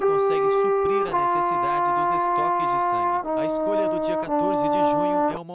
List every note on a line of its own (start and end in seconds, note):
0.00 1.07 G4
1.11 3.23 F4
3.23 4.27 D#4
4.27 5.34 D4